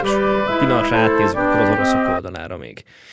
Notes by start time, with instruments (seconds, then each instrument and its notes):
0.00 bassoon G3, clarinet G4, oboe B4, flute D5
0.47 bassoon G#3, clarinet E4, flute E5
0.91 bassoon A3, oboe A4, flute C5
1.33 bassoon B3, clarinet D4, oboe G4, flute D5
1.76 bassoon C4, clarinet C4, flute D#5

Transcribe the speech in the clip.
És egy pillanatra átnézzük akkor az oroszok oldalára még.